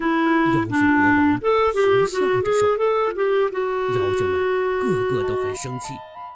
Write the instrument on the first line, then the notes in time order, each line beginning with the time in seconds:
clarinet
0.00 E4
0.68 D4
1.41 A4
1.73 G4
2.11 F#4
2.42 G#4
2.77 A4
3.15 G4
3.51 F#4